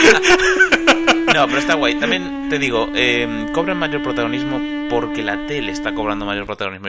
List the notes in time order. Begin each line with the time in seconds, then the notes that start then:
0.00 F#4
0.68 E4
1.35 D4
2.04 C#4
2.72 D4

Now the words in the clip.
No, pero está guay. También te digo, eh, cobran mayor protagonismo porque la tele está cobrando mayor protagonismo.